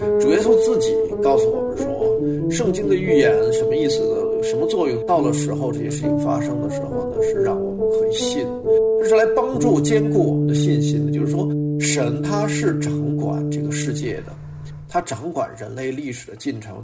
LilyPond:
\new Staff \with { instrumentName = "tuba" } { \time 4/4 \tempo 4 = 137 gis4 a4. gis8 a8 b8 | cis'8 a8 d8 e8 fis8 d8 a4~ | a2.~ a8. d16~ | d4.~ d16 d'4. cis'8 b16~ |
b16 a8 g4 a4 b4 a16~ | a4.~ a16 d2~ d16~ | d1~ | d1 | }